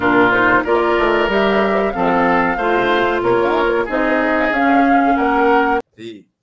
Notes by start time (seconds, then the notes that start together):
0.00 A#2 D4 F4 A#4
0.31 D#4 C5
0.63 A#3 F4 A#4 D5
0.98 A3
1.28 G3 G4 E5
1.92 F3 C4 A4 F5
2.57 A3 F4 C5
3.22 A#3 A#4 C#5
3.84 C4 D#4 G#4 D#5
4.50 C#4 F5
5.15 A#3 A#4 F#5